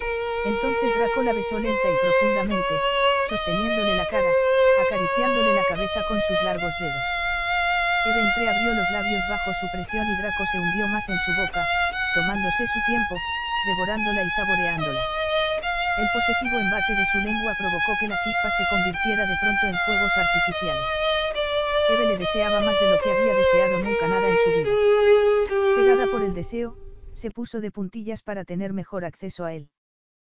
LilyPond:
\new Staff \with { instrumentName = "violin" } { \time 4/4 \tempo 4 = 73 ais'2 c''4 cis''4 | dis''4 c''4 cis''4 dis''4 | f''1 | gis''4. fis''8 f''8 fis''8 gis''4 |
ais''4 gis''4 dis''4 f''4 | g''4 gis''4 f''4 g''4 | f''4 dis''4 d''4 dis''8 d''8 | c''4 ais'4 gis'4 g'4 | }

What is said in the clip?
Entonces Draco la besó lenta y profundamente, sosteniéndole la cara, acariciándole la cabeza con sus largos dedos. Eve entreabrió los labios bajo su presión y Draco se hundió más en su boca, tomándose su tiempo, devorándola y saboreándola. El posesivo embate de su lengua provocó que la chispa se convirtiera de pronto en fuegos artificiales. Eve le deseaba más de lo que había deseado nunca nada en su vida. Cegada por el deseo, se puso de puntillas para tener mejor acceso a él.